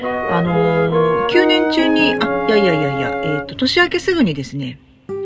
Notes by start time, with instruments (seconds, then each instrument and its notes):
0.00 tuba B3, trombone F#4, horn D#5, trumpet D#5
0.23 tuba A#3, horn C#5
0.45 tuba G#3, trombone G#4, horn B4, trumpet F5
0.88 tuba A#3, trombone F4, horn A#4, trumpet C#5
1.30 trombone D#4, tuba D#4, trumpet F#5
1.76 tuba C4, horn G#4, trumpet G#5
2.17 trombone C#4, tuba C#4, trumpet F5